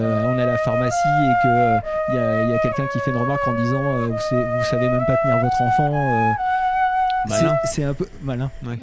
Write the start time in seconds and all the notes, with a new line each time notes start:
0.00 D#5
0.90 F5
1.82 D#5
2.71 C#5
4.09 D#5
4.98 E5
5.43 F#5
5.92 G#5
6.36 F#5
7.29 E5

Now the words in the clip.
on est à la pharmacie et que il y a, a quelqu'un qui fait une remarque en disant euh, vous, savez, vous savez même pas tenir votre enfant. euh, Malin. c'est- un peu malin, Ouais.